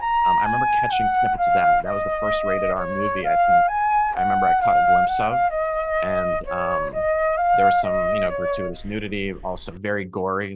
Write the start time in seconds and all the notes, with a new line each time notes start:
0.00 A#5
0.44 G#5
0.90 F#5
1.37 F5
1.84 D#5
2.76 C#5
3.23 F5
3.68 G#5
4.15 F#5
4.61 F5
5.06 F#5
5.30 F5
5.49 D#5
6.45 C#5
6.92 D#5
7.37 F5
7.83 D#5
8.29 C#5